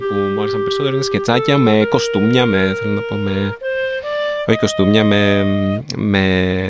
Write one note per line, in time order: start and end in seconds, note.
0.00 1.30 G4
1.30 1.75 A4
1.79 3.58 A#4
3.60 4.03 C5
4.03 4.47 D5
4.47 5.80 D#5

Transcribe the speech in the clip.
που μου άρεσαν περισσότερο είναι σκετσάκια με κοστούμια, με, θέλω να πω, με όχι κοστούμια, με, με...